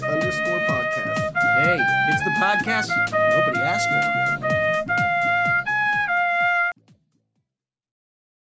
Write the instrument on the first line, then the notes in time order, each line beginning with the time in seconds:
trumpet
0.01 D#5
1.34 F5
1.77 G5
2.19 G#5
2.65 F#5
2.88 F5
3.12 D#5
3.52 F5
4.41 D#5
4.87 F5
5.65 G#5
6.07 F5